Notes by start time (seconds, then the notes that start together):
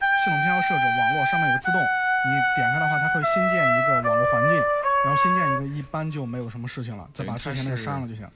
0.00 G5
1.63 F#5
3.22 E5
4.03 D5
4.83 C#5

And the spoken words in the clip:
系统偏好设置，网络上面有个自动，你点开的话，它会新建一个网络环境，然后新建一个，一般就没有什么事情了，再把之前那个删了就行。